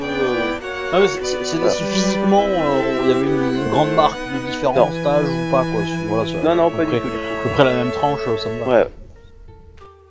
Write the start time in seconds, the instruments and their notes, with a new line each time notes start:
0.00 cello B3, viola D4, violin D5 G5
0.33 viola E4
0.58 cello A#3, viola F#4, violin C#5 F#5
1.19 cello B3, violin B4 D5
1.78 cello G3, viola G4
2.36 cello C4, viola E4, violin E5
2.69 violin A4
2.96 violin G4
3.24 cello B3, violin F#5
3.54 cello A3, violin C5
4.12 cello B3, viola D#4, violin B4
4.72 cello E3, viola E4, violin G#5
6.47 cello A3, violin C#5 E5
7.68 viola A4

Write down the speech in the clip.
euh, Ah, mais c'est- c'est- c'était Ah. si physiquement, euh, il y avait une grande marque de différents Non. stages ou pas, quoi. si- voilà, ça- Non, à non, peu pas près- du tout, du coup. À peu près la même tranche, euh, ça me va. Ouais.